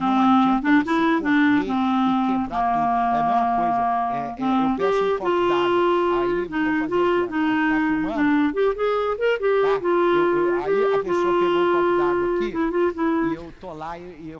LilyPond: \new Staff \with { instrumentName = "clarinet" } { \time 4/4 \tempo 4 = 144 c'4. d'8 e'4 d'4 | c'2 ais2~ | ais2~ ais8 c'4 g'8~ | g'8 f'2. dis'8~ |
dis'8 f'4 dis'2 d'8~ | d'8 g'8 gis'4 ais'8 g'4 f'8~ | f'4. g'4 f'4.~ | f'2 e'8 f'8 e'4 | }